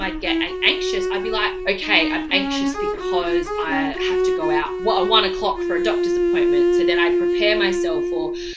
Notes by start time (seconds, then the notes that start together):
0.00 D#4
0.25 E4
0.46 F#4
1.82 D#4
2.29 C#4
2.73 G#4
2.99 F#4
3.25 F4
3.45 G#4
3.68 C#4
3.94 F#4
4.40 F4
4.65 F#4
5.55 F4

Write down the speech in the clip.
i'd get anxious i'd be like okay i'm anxious because i have to go out at one o'clock for a doctor's appointment so then i'd prepare myself or